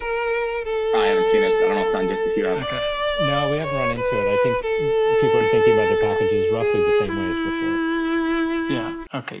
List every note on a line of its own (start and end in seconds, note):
0.00 0.64 A#4
0.64 2.61 A4
2.61 3.60 D5
3.62 3.95 C#5
3.96 4.62 B4
4.62 6.59 A4
6.59 7.08 G#4
7.08 9.06 E4